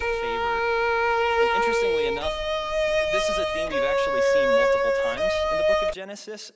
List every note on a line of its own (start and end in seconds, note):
0.00 2.21 A#4
2.22 3.70 D#5
3.70 5.17 C#5
5.17 5.91 D#5